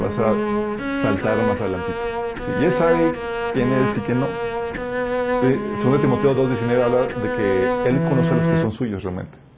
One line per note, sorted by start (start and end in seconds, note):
0.00 0.79 G#3
0.79 1.18 C#4
1.20 1.57 B3
1.57 2.36 A#3
2.38 3.14 B3
3.14 3.53 A#3
3.57 3.95 G#3
3.95 4.74 A#3
4.76 5.52 B3
5.52 6.30 G#3
6.30 7.09 A#3
7.12 7.89 B3
7.89 8.67 E3